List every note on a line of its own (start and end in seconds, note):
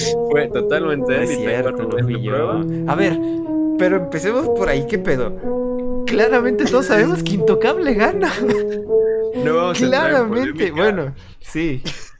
0.00 0.49 A#3
0.50 0.72 G#3
0.72 0.96 F#3
0.98 1.96 B3
1.97 2.46 B2
2.48 2.95 E3
2.95 3.44 E4
3.44 3.92 D#4
3.92 4.41 C#4
4.42 4.92 A#3
4.92 5.41 F#3
5.42 6.16 B3
6.16 6.39 A3
6.39 6.64 G#3
6.68 6.91 F#3
6.91 7.38 E3
7.38 7.86 A3
7.86 8.10 G#3
8.12 8.36 F#3
8.36 8.85 G#3
8.88 9.34 A3
9.34 9.80 B3
9.80 10.29 F#3